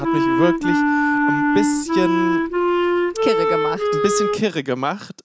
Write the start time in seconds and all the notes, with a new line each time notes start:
0.00 E4
0.59 D4
1.85 E4
2.49 F4
3.13 A4
3.77 G#4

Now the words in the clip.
hat mich wirklich ein bisschen kirre gemacht. Ein bisschen kirre gemacht.